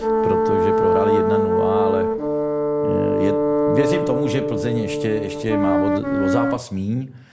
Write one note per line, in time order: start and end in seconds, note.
0.00 2.16 A3
2.16 5.43 D3
5.48 6.00 D4
6.00 6.55 C#4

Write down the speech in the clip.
protože prohráli 1-0, ale eh, je, věřím tomu, že Plzeň ještě, ještě má o, o zápas míň